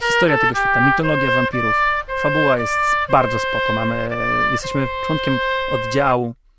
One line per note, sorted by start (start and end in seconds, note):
0.00 0.26 A#4
0.27 0.53 A4
0.53 1.02 G4
1.02 1.52 C5
1.52 2.03 D5
2.08 2.57 C5
2.57 3.08 D5
3.08 4.09 C5
4.09 4.61 D5
4.62 6.15 C5